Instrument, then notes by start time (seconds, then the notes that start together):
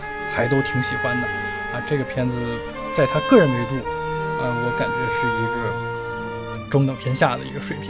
oboe
0.00 G#4
2.16 A#4
2.74 C5
3.83 A#4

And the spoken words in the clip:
还都挺喜欢的啊。这个片子在他个人维度，啊，我感觉是一个中等偏下的一个水平。